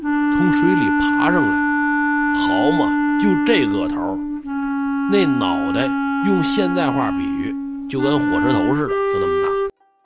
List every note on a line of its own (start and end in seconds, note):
0.00 4.41 D4
4.42 7.95 C#4
7.95 8.83 D4
8.84 9.70 G4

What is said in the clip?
从水里爬上来，好嘛！就这个头，那脑袋用现在话比喻，就跟火车头似的，就那么大。